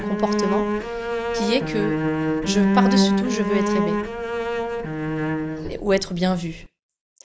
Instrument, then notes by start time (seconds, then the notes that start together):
cello
0.00 G#3
0.81 A#3
1.61 D#3
2.44 G3
3.24 G#3
4.04 A#3
4.84 D#3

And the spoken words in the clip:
comportement qui est que par-dessus tout, je veux être aimé ou être bien vu.